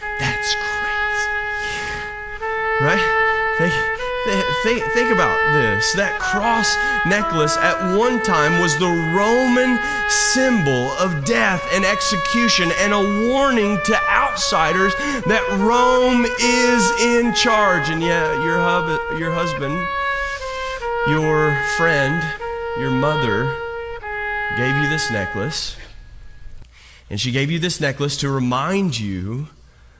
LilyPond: \new Staff \with { instrumentName = "oboe" } { \time 4/4 \tempo 4 = 75 gis'2. a'4~ | a'4 b'4 a'4. gis'16 fis'16 | gis'4 e'4 a'4 gis'4~ | gis'2 cis''2~ |
cis''4 d''4 cis''4 b'8 ais'8 | b'8 ais'4 gis'4 ais'4. | c''8 cis''4 c''8 ais'8 gis'4. | ais'2 gis'2 | }